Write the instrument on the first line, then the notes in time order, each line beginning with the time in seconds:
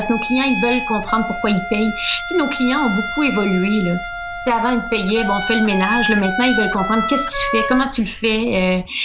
oboe
0.00 G#5
1.07 F5
5.14 F#5
5.69 G#5
6.22 F#5
6.77 E5
7.31 C#5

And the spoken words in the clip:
Si nos clients, ils veulent comprendre pourquoi ils payent. Si nos clients ont beaucoup évolué, là, avant, ils payaient, bon, on fait le ménage. Maintenant, ils veulent comprendre qu'est-ce que tu fais, comment tu le fais. Euh,